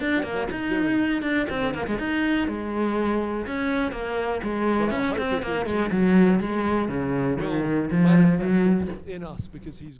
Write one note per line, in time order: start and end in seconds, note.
0.00 0.22 D4
0.22 0.47 A#3
0.51 1.22 D#4
1.22 1.46 D4
1.50 1.74 C4
1.74 1.86 A#3
1.87 1.98 G#3
1.98 2.47 D#4
2.47 3.46 G#3
3.46 3.91 C#4
3.91 4.40 A#3
4.43 4.90 G#3
4.90 5.15 C#4
5.17 5.42 C4
5.42 5.65 A#3
5.65 5.90 G#3
5.91 6.39 F#3
6.39 6.88 G#3
6.88 7.37 C#3
7.40 7.90 D#3
7.90 8.39 F3
8.39 8.88 F#3